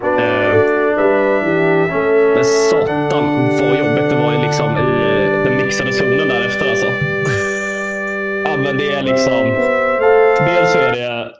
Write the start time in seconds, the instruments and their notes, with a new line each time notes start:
0.00 tuba B3, trombone D4, horn F#4, trumpet D5
0.49 tuba A3
0.95 tuba G3, horn B4, trumpet E5
1.41 tuba E3, horn G4
1.88 tuba A3, trombone C#4, horn A4
2.84 tuba D3, trombone D4, trumpet F#5
3.34 horn G4
3.82 horn A4
4.75 tuba G3, horn B4, trumpet D5
5.67 trombone G4
9.01 tuba C4, horn C5, trumpet E5
9.56 tuba B3
9.97 tuba A3, trombone A4, trumpet F5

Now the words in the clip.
Eh, men satan vad jobbigt det var liksom, i eh, den mixade zonen därefter. Alltså. ja, men det är liksom. Dels så är det.